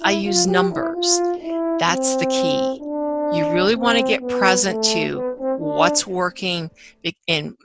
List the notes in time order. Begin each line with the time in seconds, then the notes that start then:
0.00 E4
0.24 F4
0.47 G4
0.71 E4
0.93 F4
1.41 E4
1.85 C4
2.79 D4
3.73 C4
4.19 B3
4.64 A3
5.13 B3
5.37 C4
5.59 D4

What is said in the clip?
I use numbers. That's the key. You really want to get present to what's working and